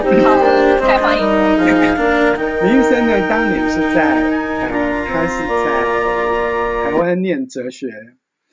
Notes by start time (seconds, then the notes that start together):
0.00 C4 D#4 G4 C5
0.38 A#3 D4
0.78 G#3 C4 C5 D#5
1.00 D4
1.18 G3 D#4 A#4
1.57 F3 G#4 F5
1.96 A#3 D4 A#4
2.35 D#3 D#4 G5
3.92 D#4
4.30 G#5
4.70 D4 F4 A#5
5.06 C4 C5
5.47 A#3 D5